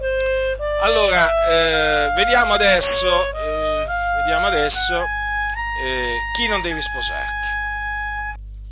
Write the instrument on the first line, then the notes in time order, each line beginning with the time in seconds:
clarinet
0.00 C5
0.58 D5
1.13 E5
1.70 F5
2.79 C#5
3.33 D#5
3.87 F5
4.73 F#5
4.99 G#5
5.55 A#5
6.69 G#5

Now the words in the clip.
Allora, eh, vediamo adesso, eh, vediamo adesso eh, chi non devi sposarti.